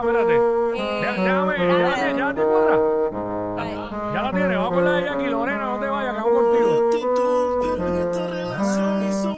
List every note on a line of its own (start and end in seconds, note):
0.01 0.77 A#3
0.77 1.15 G#3
1.15 1.54 F#3
1.56 1.94 F3
1.94 2.33 C#3
2.35 3.10 D#3
3.10 3.88 G#2
3.90 4.29 G#3
4.31 4.68 F#3
4.68 5.07 F3
5.08 5.47 C#3
5.49 6.22 G#3
6.22 7.00 A#3
7.00 7.77 B3
7.77 8.55 F3
8.56 9.34 G3